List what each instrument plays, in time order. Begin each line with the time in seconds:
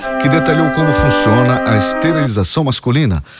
0.00 bassoon C4, clarinet C4, oboe G4, flute E5
0.74 bassoon B3, clarinet D4, flute D5
1.50 clarinet C4, bassoon C4, flute D#5
1.90 clarinet D#4